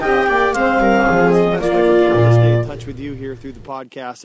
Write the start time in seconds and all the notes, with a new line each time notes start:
0.00 C4 G4 D#5 G5
0.28 A#3 D5
0.53 G#3 C4 C5 F5
0.77 G3 A#4
1.05 F3 G#4
1.31 D#5
1.58 A#3 F4 D5
2.13 A#2